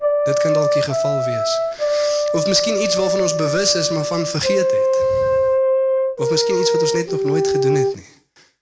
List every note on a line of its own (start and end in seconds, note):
0.00 0.88 D5
0.89 1.77 E5
1.78 4.42 D5
4.42 6.17 C5
6.17 7.05 A#4
7.07 7.95 G4